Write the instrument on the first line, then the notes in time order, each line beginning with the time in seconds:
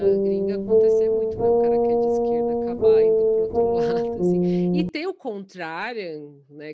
tuba
0.00 G3
0.67 A3
1.39 A#3
2.79 A3
3.53 A#3
4.18 F3